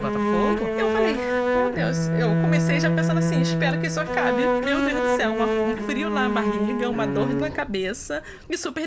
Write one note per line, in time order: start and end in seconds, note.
0.00 0.57 G#3
0.57 1.15 A3
1.15 1.72 B3
1.75 4.06 E3
4.06 4.63 B3
4.63 4.91 C#4
4.91 5.19 B3
5.19 5.77 A3
5.78 6.92 G#3
6.92 7.50 C#3